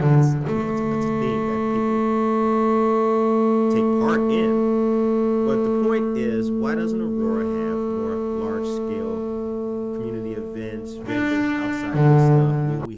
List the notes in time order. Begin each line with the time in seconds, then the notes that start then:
0.00 D3
0.47 A3
11.06 D4
11.93 D3